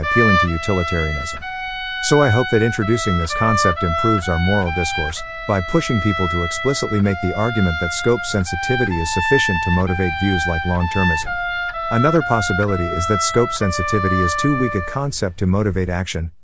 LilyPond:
\new Staff \with { instrumentName = "oboe" } { \time 4/4 \tempo 4 = 128 d''4 e''2 fis''4~ | fis''2 e''4 d''4 | e''4 fis''4 g''4 e''4~ | e''2. f''4~ |
f''2 g''4 a''4~ | a''4 g''2 a''4 | f''4 e''4 f''4 e''4~ | e''4 d''2. | }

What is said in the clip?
appealing to utilitarianism. So I hope that introducing this concept improves our moral discourse, by pushing people to explicitly make the argument that scope sensitivity is sufficient to motivate views like long termism. Another possibility is that scope sensitivity is too weak a concept to motivate action.